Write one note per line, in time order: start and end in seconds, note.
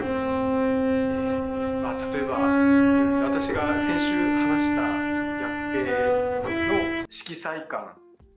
0.00 2.32 C4
2.32 3.50 C#4
3.55 5.86 D4
5.86 6.45 B3
6.47 7.05 E4